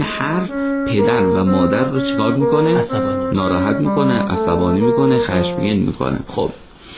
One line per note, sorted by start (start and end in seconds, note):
0.00 0.47 G#3
0.47 0.95 C#4
0.97 1.44 A#3
1.44 1.91 C4
1.91 2.38 C#4
2.38 2.86 A#3
2.87 3.35 C4
3.37 3.83 C#4
3.83 4.30 G3
4.30 4.78 A3
4.78 5.26 A#3
5.28 5.76 F3